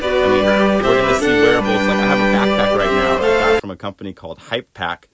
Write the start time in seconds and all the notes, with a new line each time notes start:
0.00 B3 F#4 B4 D5
0.39 G3 G4
0.82 C4 C5 E5
1.01 B4
1.19 D4 A4 F#5
1.58 G3 B4 G5
2.38 G4 D5
2.79 C4 C5 E5
3.18 A3 A4 F5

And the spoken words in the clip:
I mean, we're gonna see wearables like I have a backpack right now I got from a company called Hype Pack.